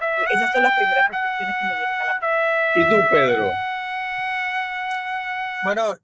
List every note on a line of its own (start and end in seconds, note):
0.00 0.26 E5
0.26 0.53 F#5
0.53 1.08 G5
1.12 2.21 F#5
2.21 3.28 E5
3.28 5.75 F#5